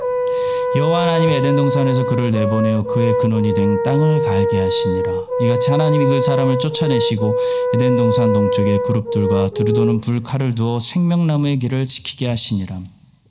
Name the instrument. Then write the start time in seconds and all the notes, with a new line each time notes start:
horn
0.00 B4
2.32 C#5
2.84 B4
3.32 A#4
5.28 B4
6.69 A#4
7.17 B4
9.05 A#4
9.52 G#4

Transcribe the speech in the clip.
여호와 하나님이 에덴 동산에서 그를 내보내어 그의 근원이 된 땅을 갈게 하시니라. 이같이 하나님이 그 사람을 쫓아내시고 에덴 동산 동쪽에 그룹들과 두루도는 불칼을 두어 생명나무의 길을 지키게 하시니라.